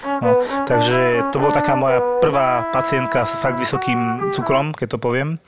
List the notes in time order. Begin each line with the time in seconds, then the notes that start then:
0.03 C#4
0.22 B3
0.49 C#4
0.68 D4
0.90 E4
1.13 C#4
1.41 D4
1.85 B3
2.33 E4
3.72 F#4
4.18 G4
4.41 E4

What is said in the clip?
No, takže to bola taká moja prvá pacientka s fakt vysokým cukrom, keď to poviem.